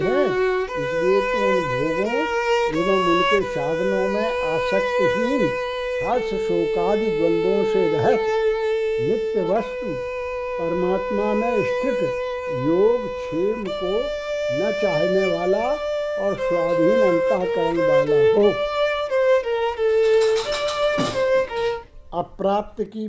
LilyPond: \new Staff \with { instrumentName = "violin" } { \time 4/4 \tempo 4 = 88 fis'4 b'2 ais'4 | cis''4 b'2.~ | b'4 a'2.~ | a'2 b'2~ |
b'1 | d''1 | c''4. ais'8 c''8 a'8 d''4 | c''8 ais'8 a'4 d''4 c''8 ais'8 | }